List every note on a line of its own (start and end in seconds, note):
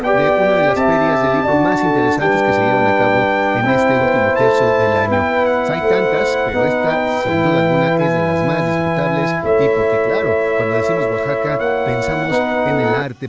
0.00 0.72 B3
0.00 1.47 G4
0.00 0.76 D5
0.00 0.75 G5
0.75 1.47 C4
0.75 1.43 E5
0.75 2.20 A5
1.43 2.18 F#4
1.43 1.80 D5
1.49 2.19 D4
1.82 2.18 A4
2.18 3.63 G3
2.18 3.63 D4
2.18 3.64 B4
2.18 4.35 G5
3.63 3.99 C4
3.63 6.53 E4
3.63 5.06 C5
4.01 4.37 B3
4.35 5.09 A3
4.35 5.08 A5
5.06 5.81 B3
5.06 5.78 B4
5.06 5.45 G5
5.45 6.89 F#5
5.81 6.52 A3
5.81 6.54 C5
6.52 7.24 B3
6.52 7.25 D#4
6.52 9.43 B4
6.89 7.97 G5
7.25 9.42 E3
7.25 12.29 E4
7.98 9.43 G#5
9.43 11.59 A3
9.43 12.31 C#5
9.43 11.59 E5
11.59 12.29 A#3
11.59 13.03 F#5
12.29 13.02 B3
12.29 13.01 D#4
12.29 12.67 B4
12.67 13.03 A4